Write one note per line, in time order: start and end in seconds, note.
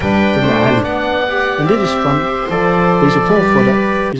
0.00 0.42 G3
0.00 1.26 D4
0.00 0.40 B4
0.00 0.81 G5
0.42 0.83 A3
0.42 0.83 C5
0.83 1.64 B3
0.83 2.08 D5
0.83 1.65 F#5
1.26 2.49 G4
1.64 2.47 C4
1.64 2.49 E5
2.08 3.30 C5
2.49 3.32 F3
2.49 3.33 A4
2.49 4.13 D5
3.30 4.13 G3
3.30 4.13 B4
3.36 4.13 G4